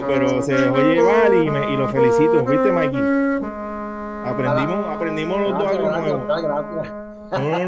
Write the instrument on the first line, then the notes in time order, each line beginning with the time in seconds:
bassoon
0.00 C#3
0.49 C#4
0.73 C4
0.96 A#3
1.44 G#3
1.95 A#3
2.45 C4
2.92 C#4
3.41 G#3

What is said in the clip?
pero se dejó llevar y, me, y lo felicito. ¿Viste, Mikey? Aprendimos, aprendimos los dos algo nuevo. Gracias. No, no,